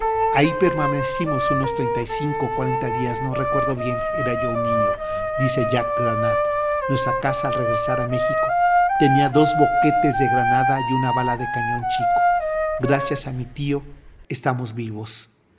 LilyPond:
\new Staff \with { instrumentName = "flute" } { \time 4/4 \tempo 4 = 145 a'4 c''2 d''4 | ais'4 a'2. | d''4 dis''2 d''4 | dis''2 d''2~ |
d''8 c''4 d''2 dis''8~ | dis''8 f''4 g''4 f''4.~ | f''8 g''4. ais''4. gis''8~ | gis''8 fis''8 f''4 dis''4 cis''4 | }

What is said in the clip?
Ahí permanecimos unos 35 o 40 días, no recuerdo bien, era yo un niño, dice Jack Granat. Nuestra casa al regresar a México tenía dos boquetes de granada y una bala de cañón chico. Gracias a mi tío estamos vivos.